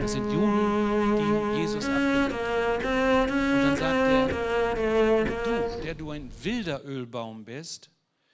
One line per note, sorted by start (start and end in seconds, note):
0.00 1.81 G#3
1.81 2.30 C#4
2.30 2.79 A#3
2.83 3.28 C4
3.28 3.77 C#4
3.79 4.28 C4
4.31 4.76 A#3
4.76 5.25 A3
5.28 5.77 A#3